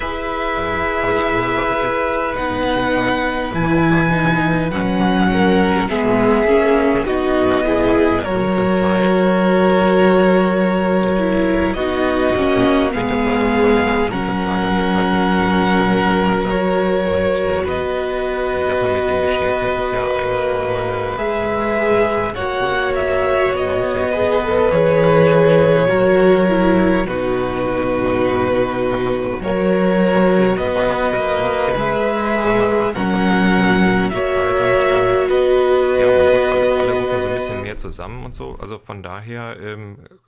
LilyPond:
<<
  \new Staff \with { instrumentName = "violin" } { \time 4/4 \tempo 4 = 51 e''2 fis''4 gis''4 | fis''4 e''4 dis''4 cis''4~ | cis''2 dis''4 f''4 | fis''2 cis''4 dis''4~ |
dis''2 e''4 fis''8 e''8 | dis''4 cis''2 b'4~ | b'4 cis''4 dis''4 e''4 | fis''4 e''4 dis''2 | }
  \new Staff \with { instrumentName = "violin" } { \time 4/4 b'1~ | b'8 ais'8 gis'4 fis'8 gis'8 ais'4~ | ais'2 fis'4 gis'4 | ais'2. b'4~ |
b'2. cis''4~ | cis''8 b'4. ais'4 fis'4~ | fis'4 ais'4 b'2 | ais'4 cis''4 b'2 | }
  \new Staff \with { instrumentName = "viola" } { \time 4/4 gis'2 dis'4 e'8 dis'8 | cis'4 b8 cis'8 dis'8 e'8 fis'4~ | fis'4. e'8 dis'8 cis'8 b4 | cis'2 fis'2~ |
fis'2 gis'4 fis'4~ | fis'8 gis'16 a'16 gis'4 fis'8 e'8 dis'4~ | dis'4 fis'2 gis'4 | cis'4 fis'2. | }
  \new Staff \with { instrumentName = "cello" } { \time 4/4 e'2 b4 e4 | fis4 gis8 ais8 b4 fis4~ | fis2 b8 ais8 gis4 | fis2. b4~ |
b4 ais4 gis4 ais4 | b4 e4 fis4 b,4~ | b,4 fis4 b8 ais8 gis4 | fis4 ais4 b2 | }
>>